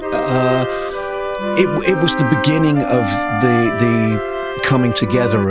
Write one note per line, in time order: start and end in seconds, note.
0.00 0.45 D#4
0.00 1.38 G4
0.00 0.92 C5
0.00 0.91 D#5
0.45 0.90 F4
0.92 1.38 G4
0.92 1.83 B4
0.92 1.83 D5
1.38 1.83 G3
1.38 1.84 F4
1.83 2.73 C4
1.83 2.75 D#4
1.83 2.74 G4
1.83 2.73 C5
2.73 3.20 C4
2.73 3.63 D4
2.73 4.09 D5
2.73 3.63 F5
3.20 3.66 B3
3.63 4.08 E4
3.63 5.03 G4
3.63 4.54 E5
4.09 4.55 F4
4.09 5.00 C5
4.55 5.00 G4
4.55 5.45 D5
5.00 5.45 G3
5.00 5.45 F4
5.00 5.45 B4